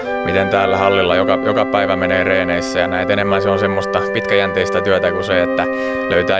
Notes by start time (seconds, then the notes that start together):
0.00 B3 G4 D5 G5
0.55 F5
1.07 C4 C5 E5
3.19 G3 B4 D5
5.29 C4 C5 D#5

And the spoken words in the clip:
miten täällä hallilla joka, joka päivä menee reeneissä ja näin. Enemmän se on semmoista pitkäjänteistä työtä kuin se, että löytää